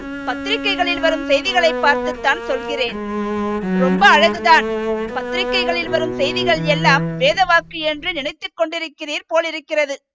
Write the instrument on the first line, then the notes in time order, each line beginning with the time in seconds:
cello
0.00 C#4
1.44 B3
2.15 A#3
2.91 G#3
3.62 F#3
3.99 G#3
4.36 A3
5.09 B3
5.85 B2
6.54 E3